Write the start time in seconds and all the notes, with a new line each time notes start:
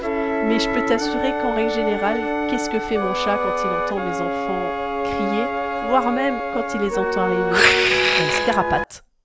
0.00 C#4 E4 A4 E5
0.98 D4 F#5
2.93 B3 G#4 D5
3.94 C#4 C#5 F5
6.89 A#3 F#4 F#5
7.87 G#3 B4 G#5
8.36 F4